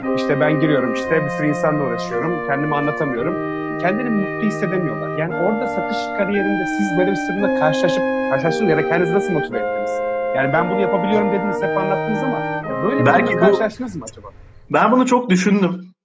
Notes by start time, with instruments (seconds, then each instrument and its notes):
0.00 tuba C4, trombone G4, horn C5, trumpet D#5
1.06 tuba F3, trombone F4
2.09 tuba A#3, horn A#4, trumpet D5
3.16 tuba D#3, trombone G4, trumpet D#5
5.26 tuba A#3, trombone D4, trumpet F5
6.33 trombone D#4, tuba D#4, trumpet G5
6.85 tuba D4
7.37 tuba C4, horn C5, trumpet G#5
8.42 tuba A#3, horn G4, trumpet G5
9.48 tuba G#3, horn C5, trumpet F5
10.53 tuba A#3, trombone D4, horn A#4
11.59 tuba D#3, trombone D#4, trumpet G5
12.12 trombone D4
12.62 tuba G#3, trombone C4, horn G#4, trumpet D#5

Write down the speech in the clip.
İşte ben giriyorum işte bir sürü insanla uğraşıyorum. Kendimi anlatamıyorum. Kendini mutlu hissedemiyorlar. Yani orada satış kariyerinde siz böyle bir sorunla karşılaşıp karşılaştınız ya da kendinizi nasıl motive ettiniz? Yani ben bunu yapabiliyorum dediniz hep anlattınız ama ya böyle bir karşılaştınız mı acaba? Ben bunu çok düşündüm.